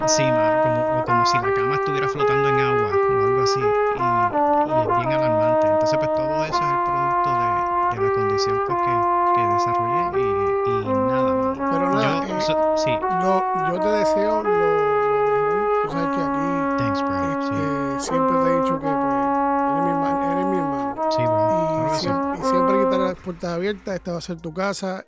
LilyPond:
\new Staff \with { instrumentName = "trombone" } { \time 4/4 \tempo 4 = 83 dis'4. f'8 g'4 gis'4 | g'4 gis'8 f'8 d'8 dis'16 f'16 dis'4~ | dis'4 f'2 g'4 | f'2 g'4 c'4 |
cis'4 dis'4 fis'4 dis'4 | gis'2 cis'2~ | cis'4 c'4 cis'2~ | cis'4 dis'4. cis'8 c'4 | }